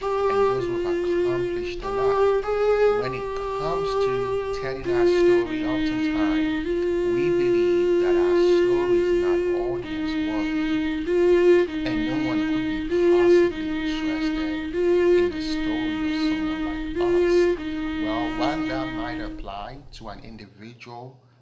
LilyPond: \new Staff \with { instrumentName = "viola" } { \time 4/4 \tempo 4 = 99 g'4 f'2 g'4 | gis'4 g'2. | f'4 dis'2 f'4~ | f'1~ |
f'16 dis'2 f'4 dis'8.~ | dis'4~ dis'16 f'4 dis'4.~ dis'16~ | dis'16 f'4 dis'2~ dis'8. | f'4 dis'2. | }